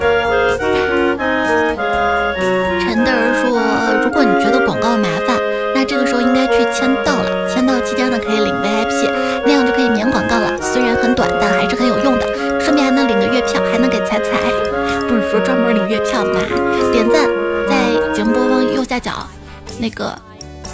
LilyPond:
<<
  \new Staff \with { instrumentName = "clarinet" } { \time 4/4 \tempo 4 = 102 f''4 fis''4 gis''4 f''4 | ais''4 gis''4 fis''4 f''4 | dis''2 f''2 | dis''2 f''2 |
fis''4 gis''4 fis''4 f''4 | dis''4 f''2 dis''4~ | dis''4 f''8 dis''2~ dis''8 | f''8 dis''8 cis''2 c''4 | }
  \new Staff \with { instrumentName = "clarinet" } { \time 4/4 cis''8 c''8 ais'4 dis''4 cis''4~ | cis''4 c''4 ais'4 gis'8 ais'8 | c''2 cis''2~ | cis''4 c''4 cis''2~ |
cis''4 c''4 ais'8 c''8 cis''4 | c''4 cis''2. | c''4 cis''2 c''8 ais'8 | gis'4 ais'2 gis'4 | }
  \new Staff \with { instrumentName = "clarinet" } { \time 4/4 ais'8 gis'8 fis'8 f'8 dis'4 gis'4 | fis'8 f'8 dis'4 cis'8 dis'8 f'8 g'8 | gis'2. ais'4~ | ais'4 gis'2. |
ais'4 dis'8 f'8 fis'4 gis'4~ | gis'2 ais'2 | gis'2 ais'4 gis'8 fis'8 | f'2 dis'2 | }
  \new Staff \with { instrumentName = "bassoon" } { \time 4/4 ais4 dis'8 cis'8 c'8 ais8 gis4 | fis4 gis4 ais8 c'8 cis'4 | gis2 cis'8 c'8 ais8 gis8 | fis4 gis4 cis4 cis'8 c'8 |
ais4 gis4 dis4 f8 fis8 | gis4 cis'8 c'8 ais8 gis8 fis4 | gis4 cis'4 fis4 gis4 | cis'8 c'8 ais8 gis8 g8 dis8 gis4 | }
>>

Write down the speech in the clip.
陈德儿说：“如果你觉得广告麻烦，那这个时候应该去签到了。签到期间呢，可以领 VIP，那样就可以免广告了。虽然很短，但还是很有用的。顺便还能领个月票，还能给彩彩。不是说专门领月票吗？点赞在节目播放右下角那个